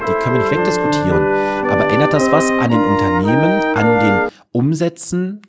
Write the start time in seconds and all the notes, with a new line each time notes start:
0.00 A3 E4 A4 C5
0.29 G3
0.53 F3 D4
0.83 D3
1.08 G3 G4 B4
1.61 B3 D5
2.14 C4 D#5
2.69 D4 F4 A#4 A#5
3.22 D#4 G5
3.75 A#3 D4 F5
4.05 G#4